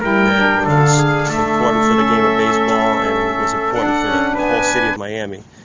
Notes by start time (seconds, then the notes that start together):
0.00 G3 E4 A#4 G5
0.35 D4
0.64 D3 A4 F5
0.97 G#4
1.27 A3 A4 E5
1.92 C#4
3.73 D4 F#5
4.05 C#4
4.33 B3 B4 G#5